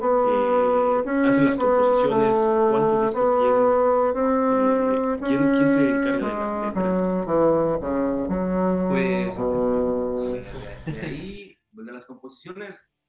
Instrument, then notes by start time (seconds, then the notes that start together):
bassoon
0.00 B3
1.04 C#4
1.57 B3
2.08 A3
3.13 B3
4.13 C4
5.21 C#4
6.20 G#3
6.74 F#3
7.25 E3
7.80 C#3
8.28 F#3
9.34 B2